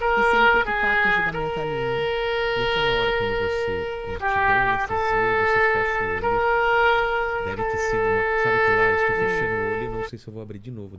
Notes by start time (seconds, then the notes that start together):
0.00 A#4
0.65 G#4
1.33 A#4
4.20 G4
4.89 A4
6.22 A#4
7.57 A4